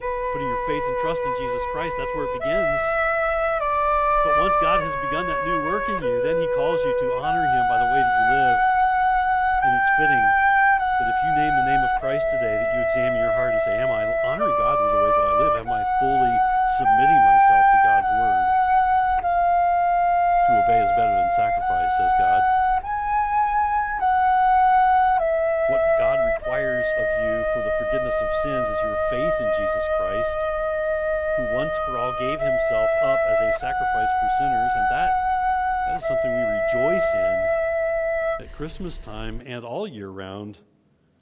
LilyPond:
\new Staff \with { instrumentName = "flute" } { \time 4/4 \tempo 4 = 50 b'2 e''4 d''4 | cis''4 b'4 fis''2 | g''4 fis''4 e''2 | d''4 fis''4 g''4 fis''4 |
f''2 fis''4 gis''4 | fis''4 e''4 dis''2~ | dis''2. e''4 | fis''2 e''2 | }